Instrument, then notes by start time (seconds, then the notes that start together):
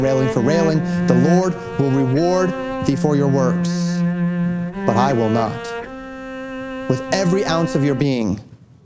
cello
0.00 A3
0.36 G3
0.73 F3
1.43 A#3
2.19 C4
2.91 F3
4.73 G3
5.11 A3
5.46 A#3
5.85 C4